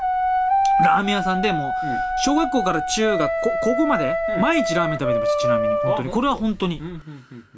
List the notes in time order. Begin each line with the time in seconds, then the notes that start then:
0.00 F#5
0.49 G5
1.02 F#5
3.00 E5
5.01 D5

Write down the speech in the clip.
ラーメン屋さんでもう、うん小学校から中学、こ高校まで、うん毎日ラーメン食べてました、ちなみに。本当に。あこれは本当に。